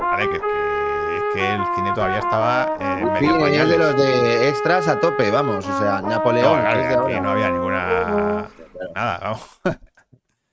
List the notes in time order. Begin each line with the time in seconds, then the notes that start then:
0.00 F4
0.20 G4
0.42 G#4
1.39 F#4
1.58 F4
1.99 F#4
2.20 F4
2.39 D#4
2.79 C#4
3.02 D#4
3.25 F4
3.41 G4
3.60 G#4
5.62 C#4
6.05 D#4
7.14 C#4
7.22 C4
7.86 A#3
8.05 G#3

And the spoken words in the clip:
Vale, que, que es que el cine todavía estaba eh, medio es pañales. de los de extras a tope, vamos. O sea, No, Napoleón, claro, que ahora. no había ninguna. Claro. Nada, vamos.